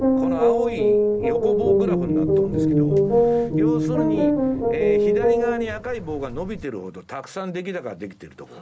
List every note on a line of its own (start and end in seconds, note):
0.00 0.38 C4
0.38 0.77 A#3
0.77 1.19 G#3
1.23 1.40 A#3
1.40 1.61 G#3
1.64 1.85 G3
1.85 2.05 F3
2.05 2.26 D#3
2.27 2.48 G3
2.52 2.69 D#3
2.69 2.89 D3
2.89 3.10 G3
3.10 3.50 A#3
3.50 3.92 D#3
3.94 4.15 D#4
4.17 4.36 D4
4.36 4.57 C4
4.61 4.79 A#3
4.79 5.21 G#3
5.21 5.63 A#3